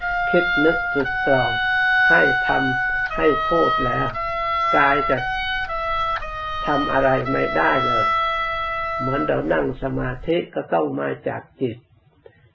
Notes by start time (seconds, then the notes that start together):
0.00 F5
1.03 F#5
3.09 D#5
4.13 E5
5.16 F#5
5.68 E5
6.20 D#5
7.24 E5